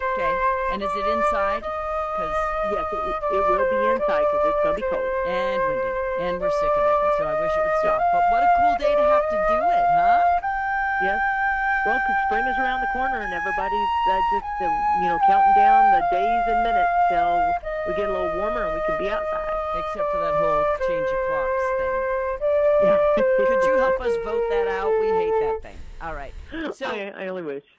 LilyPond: \new Staff \with { instrumentName = "flute" } { \time 4/4 \tempo 4 = 75 c''4 d''4 dis''2 | d''8 c''8 d''4 c''2 | d''4 dis''4 f''4 d''8 dis''8 | f''4 g''2.~ |
g''8 gis''8 ais''4 gis''4 g''4 | f''2 dis''2~ | dis''4 d''4 c''2 | d''4 c''4 ais'4 a'4 | }